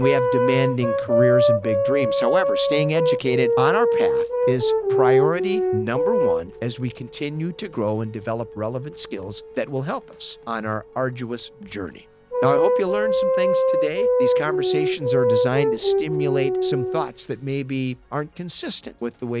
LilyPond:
\new Staff \with { instrumentName = "horn" } { \time 4/4 \tempo 4 = 112 b'4. cis''8 d''4 cis''4~ | cis''4. b'8 ais'2 | b'8 a'8 g'4 fis'4 b'4 | a'1~ |
a'1~ | a'2. b'4 | c''2 b'4 fis'4 | b'4 a'8 g'8 fis'2 | }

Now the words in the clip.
we have demanding careers and big dreams. However, staying educated on our path is priority number one as we continue to grow and develop relevant skills that will help us on our arduous journey. Now, I hope you learned some things today. These conversations are designed to stimulate some thoughts that maybe aren't consistent with the way